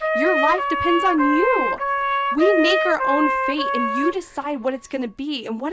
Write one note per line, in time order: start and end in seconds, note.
0.00 0.58 D#5
0.58 1.17 C#5
1.18 1.78 C5
1.78 2.38 C#5
2.38 2.98 D#5
2.99 3.56 C5
3.56 4.16 C#5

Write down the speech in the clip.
Your life depends on you. We make our own fate and you decide what it's going to be and what